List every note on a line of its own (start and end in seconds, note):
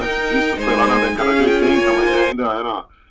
0.00 0.57 D#4
0.00 1.17 D#4
0.00 0.56 A#4
0.00 0.58 G5
0.56 1.14 G#3
0.56 1.14 C5
0.56 1.18 G#5
1.17 1.43 C#4
1.17 1.77 C#4
1.17 1.72 G#4
1.17 1.47 F5
1.43 2.30 F4
1.43 1.61 G5
1.61 2.32 G#5
1.72 2.32 A#3
1.72 2.01 C#5
2.06 2.32 C5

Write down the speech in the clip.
Antes disso, foi lá na década de 80, mas eu ainda era